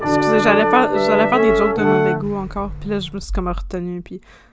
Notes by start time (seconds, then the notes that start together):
0.00 D3 D4 F#4 D5
0.45 F#3 A4
0.89 G3 B4 E5
1.31 A3 C#4 A4
1.76 D3 A3 F#5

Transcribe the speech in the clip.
Excusez, j'allais faire, j'allais faire des jokes de mauvais goût encore, puis là, je me suis comme retenue, puis...